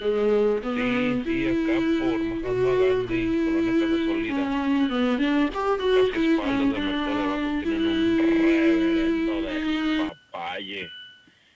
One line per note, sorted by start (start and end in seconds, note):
0.01 0.62 G#3
0.62 1.24 B3
1.25 2.44 E4
2.44 3.05 F#4
3.09 4.28 E4
4.28 4.89 C#4
4.89 5.18 B3
5.18 5.49 D4
5.54 5.79 G4
5.79 6.09 F#4
6.14 6.42 E4
6.42 6.73 C#4
6.75 7.64 D4
7.64 9.47 E4
9.47 10.09 D#4